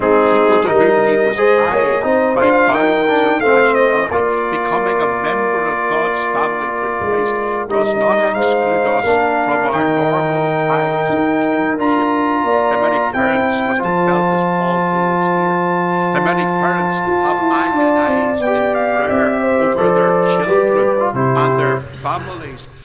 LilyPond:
<<
  \new Staff \with { instrumentName = "trumpet" } { \time 4/4 \tempo 4 = 88 gis'4 dis''2~ dis''8 f''8 | g''4 f''8 dis''8 d''2~ | d''2.~ d''16 dis''8.~ | dis''16 f''2 g''4.~ g''16~ |
g''4~ g''16 ais''2 g''8.~ | g''16 a''2.~ a''8.~ | a''2. g''8 f''8 | e''4 d''2 c''4 | }
  \new Staff \with { instrumentName = "horn" } { \time 4/4 dis'4 ais'4 c''8 cis''8 c''4 | ais'4 c''4 ais'2~ | ais'1~ | ais'16 c''4 ais'2~ ais'8.~ |
ais'2~ ais'16 d''4 c''8.~ | c''1~ | c''2 d''2~ | d''8 c''4. b'4 g'4 | }
  \new Staff \with { instrumentName = "trombone" } { \time 4/4 c'4 dis'4 gis'4 dis'8 f'8 | dis'8 d'8 c'4 f'2~ | f'2.~ f'16 dis'8.~ | dis'4~ dis'16 d'4 dis'4.~ dis'16~ |
dis'4~ dis'16 f'2 e'8.~ | e'16 f'2.~ f'8.~ | f'2. g'4~ | g'4 a'4 g'8. f'16 e'4 | }
  \new Staff \with { instrumentName = "tuba" } { \time 4/4 gis4 g4 gis8 ais8 c'8 d'8 | dis'4 a4 ais2~ | ais2~ ais16 gis4 g8.~ | g16 gis4 ais4 dis4.~ dis16~ |
dis16 dis'4 d'4 ais4 c'8.~ | c'16 f2.~ f8.~ | f4 f'8 e'8 d'8 c'8 b4 | c'4 f4 g4 c4 | }
>>